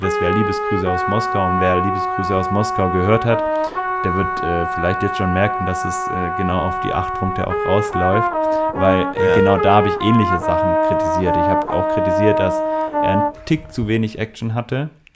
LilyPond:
\new Staff \with { instrumentName = "trombone" } { \time 4/4 \tempo 4 = 144 gis'2 fis'2~ | fis'1 | dis'4 fis'2.~ | fis'1~ |
fis'2 gis'4 fis'8 f'8 | dis'4 cis'4 ais'4 gis'4 | f'4 dis'2 d'4 | dis'2. d'4 | }